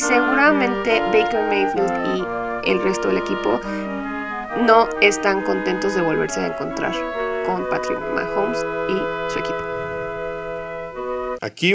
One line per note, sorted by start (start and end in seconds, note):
0.00 0.21 A#3
0.00 0.42 D4
0.00 0.41 F4
0.00 0.86 D5
0.21 0.43 A3
0.44 0.85 G3
0.44 0.87 G4
0.44 1.76 A#4
0.85 1.29 D3
0.85 1.31 F4
0.85 1.33 F5
1.29 1.73 D#3
1.29 1.76 G5
1.35 1.49 D#4
1.49 1.71 D4
1.73 2.17 F3
1.73 2.19 C4
1.73 2.18 A4
1.73 1.98 F5
1.98 2.18 D#5
2.18 2.62 A#2
2.18 2.63 A#3
2.18 2.62 F4
2.18 3.60 D5
2.62 3.16 A#3
2.62 3.63 F4
2.62 4.03 A#4
3.17 3.60 G#3
3.60 4.04 G3
3.60 3.84 D#4
3.60 5.35 D#5
3.84 4.28 C#4
4.03 4.48 G#3
4.03 4.47 G#4
4.28 4.47 B3
4.47 5.36 D#3
4.47 4.91 A#3
4.47 4.70 G4
4.74 4.93 F4
4.92 6.23 D#4
4.92 5.34 G4
5.34 6.24 G#3
5.34 6.66 G#4
5.34 6.25 B4
6.24 6.67 C#4
6.24 6.89 C#4
6.24 7.55 E5
6.68 7.12 E4
6.68 7.56 C#5
6.90 7.12 B3
7.12 7.56 A#3
7.12 7.97 F#4
7.55 7.99 B3
7.55 11.39 B4
7.55 7.99 D#5
7.97 10.94 E3
7.97 10.92 G#4
7.97 10.94 E5
10.92 11.38 B3
10.92 11.36 F#4
10.92 11.38 D#5